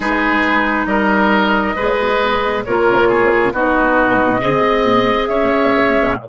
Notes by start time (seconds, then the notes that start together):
0.00 G#3 D#4 G#4 B4
0.85 G3 A#4 D#5
1.75 G#3 G#4 B4
2.64 A#3 F4 A#4 C#5
3.08 G#4
3.52 B3 D#4 F#4 D#5
4.40 C4 G#4 D#5
5.26 C#4 C#5 E5